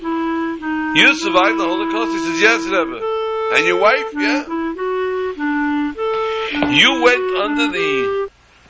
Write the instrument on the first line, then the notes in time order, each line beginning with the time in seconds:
clarinet
0.00 E4
0.58 D#4
1.17 E4
2.98 A4
4.12 D4
4.47 E4
4.74 F#4
5.35 D4
5.95 A4
6.50 D4
6.83 E4
7.11 F#4
7.43 D4
7.73 G4